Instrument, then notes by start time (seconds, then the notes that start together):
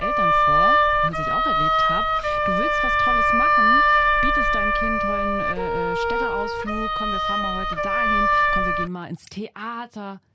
oboe
0.00 D5
1.12 D#5
2.22 D5
5.56 A#4
6.66 D#5
7.76 D5